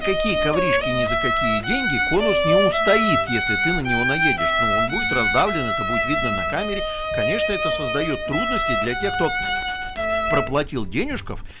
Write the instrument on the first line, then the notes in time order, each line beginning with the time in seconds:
violin
0.00 D#5
0.54 C#5
0.81 D#5
1.07 E5
1.63 F#5
2.19 D5
2.71 E5
3.26 F#5
3.84 G5
4.37 E5
4.89 F#5
5.46 E5
6.55 D#5
8.31 E5
8.89 F#5
9.96 E5